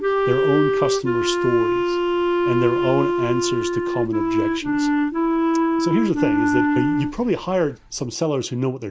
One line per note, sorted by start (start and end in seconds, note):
0.00 1.02 G4
1.03 4.08 F4
4.09 4.59 E4
4.61 5.11 D4
5.11 6.12 E4
6.12 7.13 D4